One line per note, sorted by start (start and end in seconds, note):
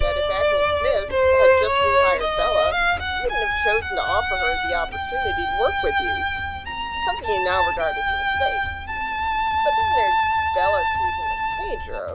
0.00 1.09 D5
1.10 1.64 C5
1.64 2.18 C#5
2.20 2.71 D#5
2.71 2.99 F5
2.99 3.26 F#5
3.29 3.81 G#5
3.81 4.90 F#5
4.91 6.65 G5
6.65 7.19 A#5
7.23 7.78 A5
7.79 8.87 G5
8.87 11.99 A5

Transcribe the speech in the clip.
that if Acme Smith had just rehired Bella, you wouldn't have chosen to offer her the opportunity to work with you, something you now regard as a mistake. But then there's Bella sleeping with Pedro.